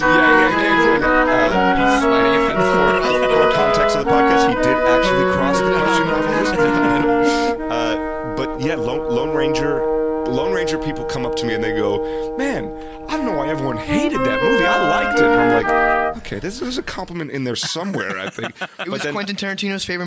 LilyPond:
<<
  \new Staff \with { instrumentName = "flute" } { \time 4/4 \tempo 4 = 119 b'2 dis''8 e''8 fis''4 | e''2 dis''4 e''4 | fis''4 dis''4 cis''2 | b'4 ais'4 f''4 g''4~ |
g''1~ | g''1~ | g''1~ | g''4 f''2 dis''4 | }
  \new Staff \with { instrumentName = "oboe" } { \time 4/4 fis'4 gis'4 fis'8 gis'8 ais'8 b'8 | cis''4 ais'4 b'2 | cis''4 b'2 ais'4~ | ais'8 gis'16 fis'16 f'4 ais'2~ |
ais'1~ | ais'1~ | ais'1 | c''2 ais'8 gis'8 g'4 | }
  \new Staff \with { instrumentName = "clarinet" } { \time 4/4 dis'4 e'4 dis'4 cis'4~ | cis'4 fis'2 gis'4 | cis'4 dis'8 e'8 fis'8 cis'8 fis'8 e'8 | dis'4 d'2 dis'4~ |
dis'1~ | dis'1~ | dis'1~ | dis'2 d'4 ais4 | }
  \new Staff \with { instrumentName = "bassoon" } { \time 4/4 b8 ais8 gis8 ais8 b4 fis8 gis8 | ais4 fis4 b8 ais8 gis4 | ais4 b4 fis2 | gis4 ais2 dis'4~ |
dis'4 dis2.~ | dis1~ | dis2 dis'4. d'8 | c'8 ais8 gis4 ais4 dis4 | }
>>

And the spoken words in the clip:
Yeah, yeah, yeah, yeah. yeah. Uh, oh, he's sliding a pencil for, for, for context of the podcast, he did actually cross the question off a list. uh, but yeah, Lone, Lone Ranger. Lone Ranger people come up to me and they go, "Man, I don't know why everyone hated that movie. I liked it." And I'm like, "Okay, there's, there's a compliment in there somewhere, I think." It was Quentin Tarantino's favorite